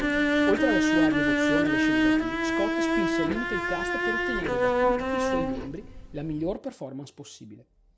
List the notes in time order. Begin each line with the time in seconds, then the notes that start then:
0.00 D4
0.56 D#4
1.11 D4
1.65 D#4
2.19 E4
3.32 F4
4.47 B3
4.99 C4